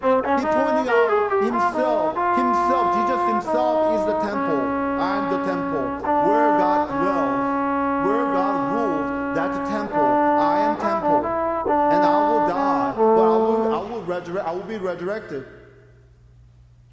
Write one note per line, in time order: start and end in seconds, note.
0.02 0.23 C4
0.24 0.42 C#4
0.42 0.86 D#4
0.88 1.08 A#4
1.08 1.29 G#4
1.29 1.51 G4
1.52 1.73 F4
1.73 2.15 D#4
2.15 3.44 F4
3.44 4.30 D#4
4.30 6.03 C#4
6.05 6.88 D4
6.88 9.90 C#4
9.91 10.77 D4
10.81 11.02 E4
11.02 11.22 D4
11.22 11.65 E4
11.67 12.53 D4
12.53 12.94 C#4
12.94 13.80 A3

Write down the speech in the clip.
He pointing out himself, himself, Jesus himself is the temple. I am the temple. Where God dwells, where God rules, that's the temple. I am temple. And I will die, but I will, I will resurrect, I will be resurrected.